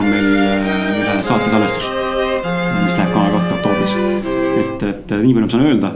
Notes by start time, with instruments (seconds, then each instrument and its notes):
0.00 cello D4, viola A#4, violin F5
0.61 cello D#4, violin D#5 G5
0.93 violin D5
1.21 cello G#3, viola G#4, violin C5 F5
1.51 cello A#3
1.80 cello C4, viola G4, violin D#5
2.43 cello F3, viola G#4, violin F5
3.02 violin D5
3.62 cello G3, viola G4, violin B4
3.94 viola F4
4.21 cello C3, viola E4, violin G4 C5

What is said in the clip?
on meil ühe saate salvestus. mis läheb Kanal kahte oktoobris. Et, et nii palju ma saan öelda,